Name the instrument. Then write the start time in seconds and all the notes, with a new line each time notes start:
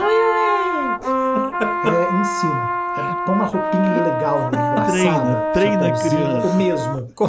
trombone
0.00 F4
1.03 C4
1.52 F4
3.52 D#4
4.52 D4
4.98 D#4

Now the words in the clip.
ai, ai. É, ensina. É, põe uma roupinha legal nele, engraçada. Treina, treina criança. O mesmo.